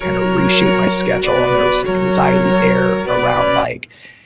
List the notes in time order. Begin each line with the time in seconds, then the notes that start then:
0.00 F#3 F#4 A#4 C#5
1.21 B3 B4 D5
1.84 F#3 A#4 C#5
3.05 B3 B4 D5
3.38 C#4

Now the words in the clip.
kind of reshape my schedule. And there was some anxiety there around like